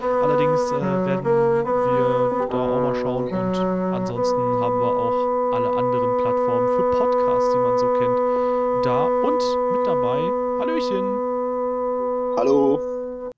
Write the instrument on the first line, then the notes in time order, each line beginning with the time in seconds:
bassoon
0.00 B3
0.80 F#3
1.23 A#3
1.64 B3
2.48 B2
3.30 F#3
4.14 B3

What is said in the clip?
Allerdings äh, werden wir da auch mal schauen und ansonsten haben wir auch alle anderen Plattformen für Podcasts, die man so kennt, da und mit dabei. Hallöchen. Hallo.